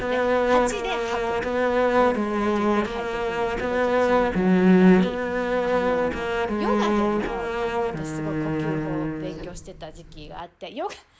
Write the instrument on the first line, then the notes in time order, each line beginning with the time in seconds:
cello
0.00 B3
0.70 A#3
1.43 B3
2.15 G#3
2.85 A#3
3.59 B3
4.35 F#3
5.03 B3
6.13 A#3
6.48 G#3
7.26 A#3
7.93 D#3